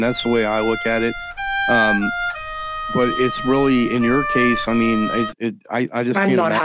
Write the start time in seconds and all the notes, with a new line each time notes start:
0.00 F5
1.37 G5
2.00 F5
2.33 D#5
4.00 D5
4.67 D#5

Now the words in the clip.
That's the way I look at it. Um, but it's really in your case. I mean, it, it I I just I'm not imagine.